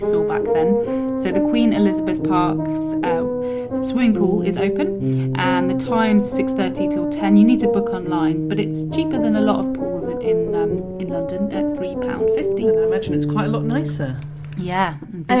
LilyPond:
\new Staff \with { instrumentName = "tuba" } { \time 4/4 \tempo 4 = 138 gis4 ais4 c'4 d'4 | dis'4 dis4 dis'4 b4~ | b8 c'4 f4 g4 c8~ | c8 c'4 b4 c'4 d'8~ |
d'8 dis'4 ais4 dis4.~ | dis8 dis'8 d'8 c'4 cis'8 b8 a8 | gis8 fis4 cis'4 d'8 cis'8 b8 | a8 g8 a4 d2 | }